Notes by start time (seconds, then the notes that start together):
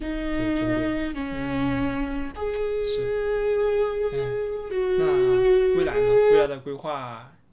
0.00 D#4
1.14 C#4
2.35 G#4
4.71 F#4
5.90 G#4